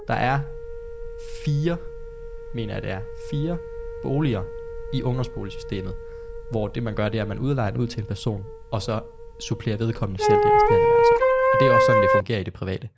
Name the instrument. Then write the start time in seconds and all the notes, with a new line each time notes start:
flute
0.00 A#4
10.19 G#4
10.67 A#4
11.19 C5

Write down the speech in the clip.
Der er fire, mener jeg det er, fire boliger i ungdomsboligsystemet, hvor det man gør, det er, at man udlejer den ud til en person, og så supplerer vedkommende selv de resterende værelser op. Og det er også sådan, det fungerer i det private.